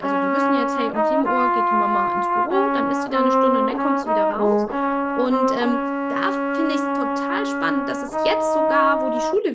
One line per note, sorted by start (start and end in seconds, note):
0.02 0.94 C#4
0.94 1.25 D#4
1.25 2.50 F4
2.50 3.10 C#4
3.10 3.73 C4
3.76 4.06 C#4
4.06 4.36 D#4
4.36 4.67 G#3
4.71 5.29 C#4
5.29 5.60 C4
5.62 8.11 C#4
8.11 9.36 D#4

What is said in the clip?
Also die wissen jetzt, hey, um 7 Uhr geht die Mama ins Büro, dann ist sie da eine Stunde und dann kommt sie wieder raus. Und ähm, da finde ich es total spannend, dass es jetzt sogar, wo die Schule